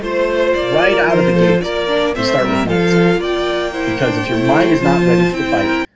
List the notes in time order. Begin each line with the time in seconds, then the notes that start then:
0.00 A3 F4 C5
0.54 A#3 D5
0.82 A#4
1.07 F3 C5
1.34 A4
1.61 A#3 A#4 D5
1.87 D4
2.13 A3 C4 C5 E5
2.39 G3 A#4
2.65 F3 F4 A4 F5
3.17 A#3 D5 G5
3.72 E4 C5
3.99 D4
4.26 A3 E4
4.80 F3 F4 A5
5.31 C4 E4 G5
5.61 A#4